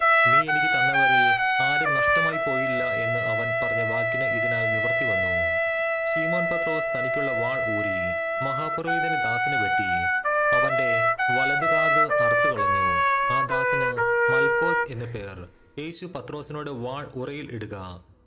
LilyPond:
\new Staff \with { instrumentName = "trumpet" } { \time 4/4 \tempo 4 = 129 e''4 fis''4 g''4 fis''4 | d''4 e''2.~ | e''1~ | e''1~ |
e''2. fis''4~ | fis''2 d''4 e''4 | fis''4 e''4 d''4 cis''4~ | cis''4 b'4 ais'2 | }